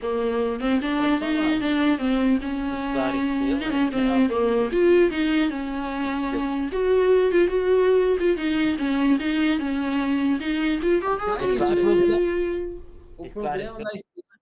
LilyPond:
\new Staff \with { instrumentName = "viola" } { \time 4/4 \tempo 4 = 150 ais4. c'8 d'4 dis'4 | d'4 c'4 cis'2~ | cis'4 dis'16 cis'8 c'4 ais4 f'16~ | f'8. dis'4 cis'2~ cis'16~ |
cis'8. fis'4. f'8 fis'4~ fis'16~ | fis'8 f'8 dis'4 cis'4 dis'4 | cis'2 dis'4 f'8 g'8 | gis'8 fis'8 f'2. | }